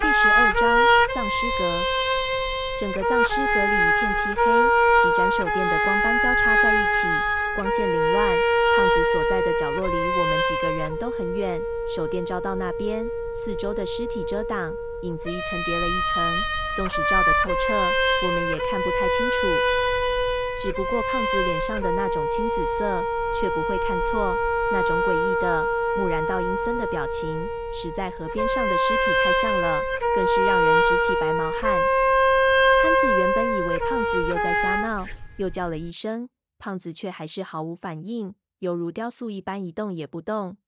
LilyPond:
\new Staff \with { instrumentName = "oboe" } { \time 4/4 \tempo 4 = 55 gis'8 ais'8 c''4.~ c''16 ais'16 gis'4 | ais'4 gis'2 ais'4~ | ais'4 c''4 ais'2~ | ais'2 dis''4. d''8 |
c''4 b'2 c''4 | ais'1~ | ais'2 c''4. ais'8~ | ais'4 c''2 ais'8 gis'8 | }